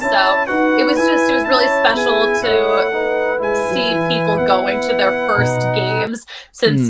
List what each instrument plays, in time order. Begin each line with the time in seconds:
0.00 tuba C#4, trombone E4, horn C#5, trumpet A5
0.46 tuba D#4, trombone F#4, horn B4, trumpet F#5
0.95 trombone E4, tuba E4, trumpet G#5
1.44 tuba C#4, horn C#5, trumpet A5
1.93 tuba B3, horn G#4, trumpet G#5
2.42 tuba A3, horn C#5, trumpet F#5
2.92 trombone D#4, horn B4
3.37 tuba G#3, trombone E4, trumpet G#5
3.69 tuba F#3
3.89 tuba E3
4.37 tuba B3, trumpet F#5
5.36 tuba B2, trombone D#4
5.86 horn A4